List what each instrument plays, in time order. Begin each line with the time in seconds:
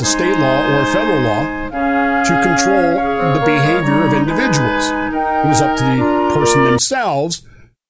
0.00 bassoon G#3, clarinet D#4, oboe C5, flute G#5
1.70 bassoon C#3, clarinet C#4, oboe G#4, flute F5
2.53 bassoon C#4
2.96 clarinet G#4, oboe C#5
3.17 bassoon C4
3.40 bassoon A#3, clarinet A#4
3.62 bassoon G#3
3.81 bassoon G3, clarinet D#4, flute A#5
4.25 bassoon G#3, oboe B4, flute G#5
5.12 bassoon D#4, oboe A#4, flute G5
5.74 flute G#5
5.96 bassoon D4, clarinet F4, flute A#5
6.39 bassoon A#3, oboe D5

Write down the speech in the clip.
a state law or a federal law to control the behavior of individuals. It was up to the person themselves